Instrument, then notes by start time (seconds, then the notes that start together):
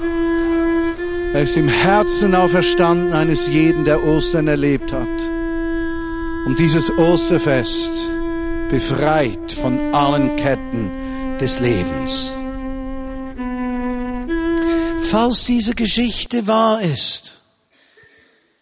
viola
0.00 E4
0.97 F4
4.79 E4
9.55 D4
10.49 C4
13.35 B3
14.28 E4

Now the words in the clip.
Er ist im Herzen auferstanden eines jeden, der Ostern erlebt hat. Und dieses Osterfest befreit von allen Ketten des Lebens. Falls diese Geschichte wahr ist,